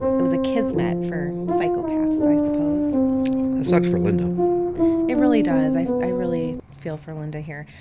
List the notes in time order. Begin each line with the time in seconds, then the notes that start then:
0.00 C4
0.74 F3
1.47 F4
1.82 D#4
2.20 D4
2.92 C4
3.66 F3
4.37 F4
4.78 E4
5.13 D4
5.48 C4
5.85 B3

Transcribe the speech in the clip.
it was a kismet for psychopaths, I suppose. That sucks for Linda. It really does. I, I really feel for Linda here.